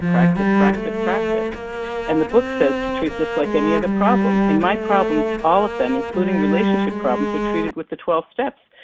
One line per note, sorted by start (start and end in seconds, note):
0.00 0.35 F3
0.35 0.74 G3
0.75 1.52 A3
1.53 2.30 A#3
2.30 3.07 C4
3.07 3.44 A#3
3.44 3.83 G#3
3.84 4.61 G3
4.63 5.39 A3
5.39 6.13 A#3
6.13 6.89 G3
6.89 7.66 G#3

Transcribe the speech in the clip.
Practice, practice, practice. And the book says to treat this like any other problem. And my problems, all of them, including relationship problems, are treated with the 12 steps.